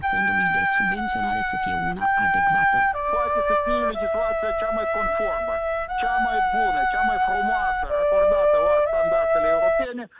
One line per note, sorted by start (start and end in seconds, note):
0.02 0.95 G5
0.95 1.94 F#5
1.99 2.93 G5
2.93 3.92 D5
3.93 5.87 E5
5.87 7.84 F#5
7.89 8.85 D5
8.85 9.84 E5